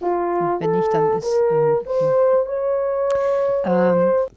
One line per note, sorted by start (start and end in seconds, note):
0.01 0.60 F4
0.60 1.22 A4
1.22 1.83 A#4
1.86 2.45 C5
2.45 3.66 C#5
3.66 4.27 C5